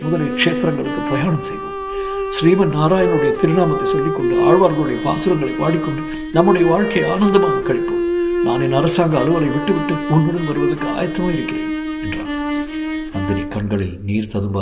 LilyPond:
\new Staff \with { instrumentName = "viola" } { \time 4/4 \tempo 4 = 142 b2 d'4 g'4~ | g'2. a'4 | g'2 f'4 dis'4~ | dis'2. f'4 |
ais'4 g'4 f'2~ | f'4. dis'8 d'2~ | d'8 dis'8 f'8 d'8 dis'2~ | dis'4 d'4 dis'4 d'4 | }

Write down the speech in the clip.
முதலிய க்ஷேத்திரங்களுக்கு பிரயாணம் செய்வோம். ஸ்ரீமன் நாராயணனுடைய திருநாமத்தை சொல்லிக்கொண்டு ஆழ்வார்களுடைய பாசுரங்களை பாடிக்கொண்டு நம்முடைய வாழ்க்கையை ஆனந்தமாக கழிப்போம். நான் என் அரசாங்க அலுவலை விட்டுவிட்டு உன்னுடன் வருவதற்கு ஆயத்தமாக இருக்கிறேன் என்றான். நந்தினி கண்களில் நீர் ததும்ப